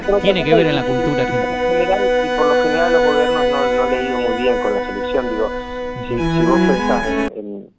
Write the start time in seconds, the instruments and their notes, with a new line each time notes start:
0.00 cello B3, viola D#4, violin B4 F#5
6.16 cello E3, viola E4, violin G#5
6.46 cello F#3
6.75 cello G#3, viola B3
7.03 cello A3, viola C#4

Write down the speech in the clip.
tiene que ver en la cultura argentina. Y por lo general los gobiernos no, no le ha ido muy bien con la selección, digo si, si vos pensás en,